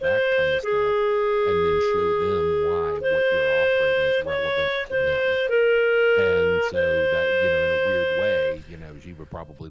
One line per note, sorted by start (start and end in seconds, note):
0.00 0.61 C5
0.63 3.01 G#4
3.01 4.23 C5
4.25 4.86 C#5
4.90 5.49 C5
5.49 6.71 A#4
6.73 8.56 C5